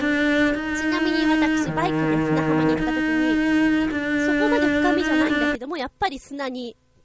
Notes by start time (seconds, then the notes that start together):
0.00 D4
0.54 D#4
1.66 D#3
2.78 D#4
3.90 D4
5.00 D#4
5.28 D4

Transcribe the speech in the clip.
ちなみに私、バイクで砂浜に行ったときに、そこまで深みじゃないんだけども、やっぱり砂に